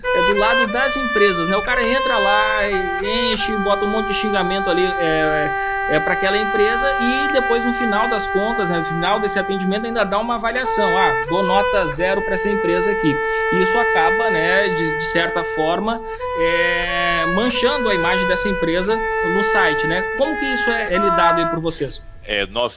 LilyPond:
\new Staff \with { instrumentName = "oboe" } { \time 4/4 \tempo 4 = 89 b'8 c''8 d''4. c''4. | g'8 b'8 g'2.~ | g'1~ | g'2.~ g'8. a'16~ |
a'8. b'4 a'2~ a'16~ | a'1 | b'4 cis''4 b'2 | a'2 gis'4 e'4 | }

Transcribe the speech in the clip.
é, do lado das empresas? Né? O cara entra lá, enche, bota um monte de xingamento ali é, é, para aquela empresa e depois no final das contas, né, no final desse atendimento, ainda dá uma avaliação. Ah, dou nota zero para essa empresa aqui. E isso acaba, né, de, de certa forma, é, manchando a imagem dessa empresa no site. Né? Como que isso é, é lidado aí por vocês? É, nós